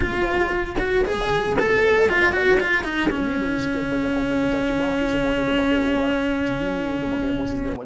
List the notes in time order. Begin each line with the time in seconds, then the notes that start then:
0.00 F4
0.79 F#4
1.05 G#4
1.59 A4
2.09 F4
2.32 F#4
2.60 F4
2.84 D#4
3.10 C#4